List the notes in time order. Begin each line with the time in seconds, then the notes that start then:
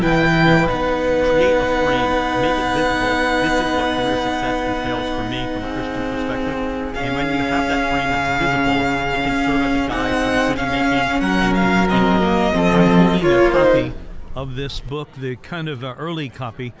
0.00 E3 E4 B4 G5
0.66 B3 D#4 F#5
5.61 C4 G#4
6.93 C#4 F5
8.10 C#3
9.25 C#4
9.89 C4 D#4 F#5
10.55 C#4 F5
11.20 F#3 A#4 F#5
11.54 F5
11.89 C4 D#5
12.20 A#3
12.52 F3 C4 A4
13.18 A#3 F4 C#5
13.51 D#4 C5